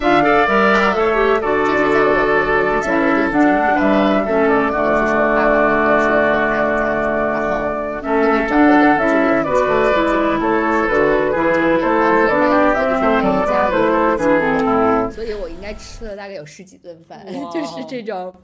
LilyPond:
<<
  \new Staff \with { instrumentName = "flute" } { \time 4/4 \tempo 4 = 127 f''4 e''2 d''4~ | d''2 e''4 fis''4 | e''4. d''2~ d''8~ | d''1~ |
d''4 e''4 fis''4 e''4 | d''2 cis''4 b'4~ | b'4 c''4 d''4 e''4 | d''4 c''4 b'8 a'4. | }
  \new Staff \with { instrumentName = "oboe" } { \time 4/4 e''8 d''4. cis''4 a'4~ | a'1 | b'4 a'4 fis'2~ | fis'1~ |
fis'4 a'2. | b'2 a'2 | gis'4 a'4. g'4 c''8 | a'8 b'4 a'8 gis'4 e'4 | }
  \new Staff \with { instrumentName = "clarinet" } { \time 4/4 f'8 a'8 ais'4 a'8 g'8 fis'4~ | fis'2 e'4 d'4~ | d'4 cis'4 a2~ | a1~ |
a4 cis'4 d'4 e'4 | fis'4 e'2 fis'4 | e'2 d'4 c'4~ | c'8 b8 e'4 d'8 c'4. | }
  \new Staff \with { instrumentName = "bassoon" } { \time 4/4 d'4 g4 a4 d4~ | d2 cis'4 d'4 | g4 a4 d2~ | d1~ |
d4 a4 d'4 cis'4 | b8 a8 gis4 a4 d4 | e4 a4 b4 c'8 a8 | fis8 gis8 a4 e4 a,4 | }
>>